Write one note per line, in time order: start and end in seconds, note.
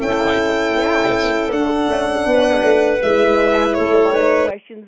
0.00 1.50 C#4
0.00 1.49 E4
0.00 2.28 A4
0.00 1.51 G5
1.49 2.99 D4
1.49 1.88 D4
1.49 3.02 F#5
1.88 2.25 C#4
2.25 2.62 B3
2.25 3.77 B4
2.62 3.00 A3
3.02 3.78 G#3
3.02 4.11 E4
3.02 3.73 E5
3.73 4.50 A3
3.73 4.12 A4
3.73 4.48 C#5
4.11 4.48 D#4
4.11 4.50 B4